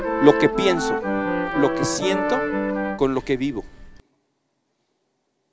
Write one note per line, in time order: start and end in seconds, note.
0.00 1.03 A3
0.00 0.50 E4
0.00 0.52 A4
0.00 0.49 C5
0.50 0.99 C4
0.50 0.76 E4
0.50 0.99 A4
0.76 1.00 F#4
0.99 1.24 G3
0.99 1.49 D4
0.99 1.99 G4
0.99 1.48 B4
1.24 1.49 F3
1.49 1.99 E3
1.49 1.99 E4
1.49 1.99 C#5
1.99 2.24 F#3
1.99 2.97 D4
1.99 2.73 A4
1.99 2.48 D5
2.24 2.49 D3
2.48 3.00 G3
2.48 2.98 B4
2.74 2.98 G4